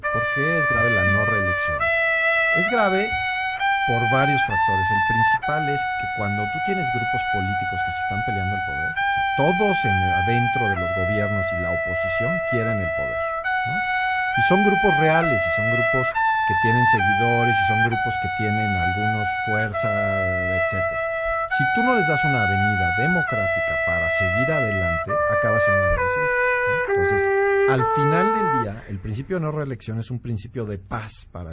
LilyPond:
\new Staff \with { instrumentName = "trumpet" } { \time 4/4 \tempo 4 = 67 d''2 e''4 fis''4 | g''4 a''4 fis''2~ | fis''2 g''2 | e''2. fis''4 |
g''4 e''4 a''4 g''4 | fis''2 e''2 | fis''2 e''2 | d''4 b'4 g'4 a'4 | }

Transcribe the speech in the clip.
¿Por qué es grave la no reelección? Es grave por varios factores. El principal es que cuando tú tienes grupos políticos que se están peleando el poder, o sea, todos en, adentro de los gobiernos y la oposición quieren el poder, ¿no? Y son grupos reales y son grupos que tienen seguidores y son grupos que tienen algunos fuerza, etcétera. Si tú no les das una avenida democrática para seguir adelante, acabas en una guerra civil, ¿no? Entonces, al final del día, el principio de no reelección es un principio de paz para